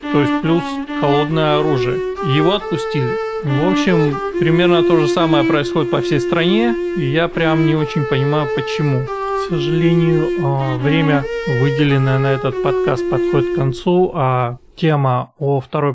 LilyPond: \new Staff \with { instrumentName = "viola" } { \time 4/4 \tempo 4 = 139 d'4 cis'4 d'4 fis'4~ | fis'4 g'4 a'2 | d'4 a'8 g'8 f'2 | e'4 f'2.~ |
f'4 e'4 a'2~ | a'4 g'4 f'2~ | f'8 dis'8 cis'4 ais'4. gis'8~ | gis'4 fis'4 f'2 | }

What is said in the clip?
То есть плюс холодное оружие. Его отпустили. В общем, примерно то же самое происходит по всей стране, и я прям не очень понимаю, почему. К сожалению, а, время, выделенное на этот подкаст, подходит к концу, а тема о второй